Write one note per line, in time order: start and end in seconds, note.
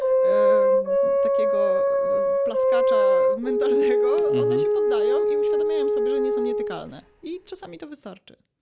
0.00 0.85 C5
0.85 2.53 C#5
2.53 3.37 C5
3.43 6.81 G#4